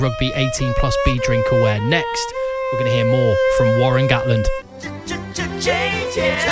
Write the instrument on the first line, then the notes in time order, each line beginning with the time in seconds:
violin
0.00 D#5
0.59 C#5
1.17 C5
1.77 A#4
2.32 C5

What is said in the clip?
rugby, 18 plus B drink aware. Next, we're going to hear more from Warren Gatland.